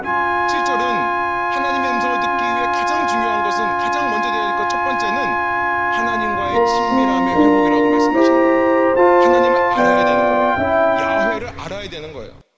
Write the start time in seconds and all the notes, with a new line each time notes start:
0.00 C#4 F4 C#5 G#5
6.52 A#3 A#5
6.90 C4
7.32 D4 A#4
8.12 E4 G4 C5
8.96 F4 A5
9.75 B3 D5 G5
10.56 C#4 E4 E5